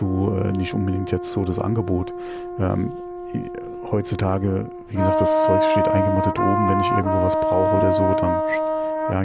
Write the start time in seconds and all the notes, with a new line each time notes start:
0.00 F4
4.95 D#4
6.35 F4
7.03 D#4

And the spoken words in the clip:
du äh, nicht unbedingt jetzt so das Angebot. Ähm, heutzutage, wie gesagt, das Zeug steht eingemottet oben, wenn ich irgendwo was brauche oder so, dann ja,